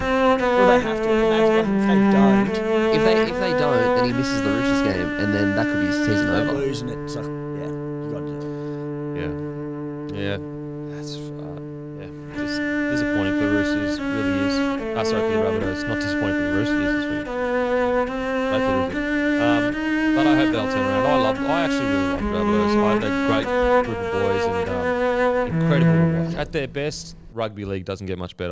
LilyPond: \new Staff \with { instrumentName = "cello" } { \time 4/4 \tempo 4 = 73 c'8 b8 a4 g4 a4 | b4 cis'4 d'2 | d1~ | d2. d'4~ |
d'4 cis'4 a4 d'4~ | d'4 b4 c'4 d'4 | dis'4 c'4 cis'4 gis4 | cis'8 b8 ais4 b4 e4 | }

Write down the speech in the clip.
Or they have to imagine like if they don't, If they if they don't, then he misses the Roosters game, and then that could be season they over. lose, and it's like yeah, you got to do it. Yeah, yeah, that's uh, yeah, just disappointing for the Roosters. Really is. Ah, sorry for the Rabbitohs. Not disappointing for the Roosters. It's fucking great for the Roosters. Um, but I hope they'll turn around. I love. I actually really like the Rabbitohs. I, they're a great group of boys and um, incredible to watch. At their best, rugby league doesn't get much better.